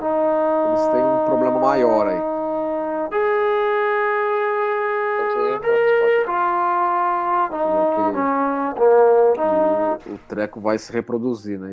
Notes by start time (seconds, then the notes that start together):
0.00 D#4
3.11 G#4
5.63 A#4
6.26 F4
7.51 D#4
8.13 C#4
8.77 A#3
9.36 D#4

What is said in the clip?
eles têm um problema maior aí. Pra você nem falar com o Spock. né? Entendeu? Que, que o treco vai se reproduzir, né?